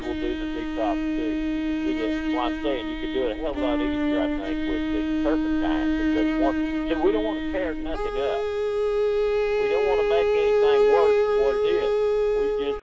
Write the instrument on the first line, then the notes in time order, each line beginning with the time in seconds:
viola
0.00 D#4
3.54 D4
4.42 D#4
7.94 G#4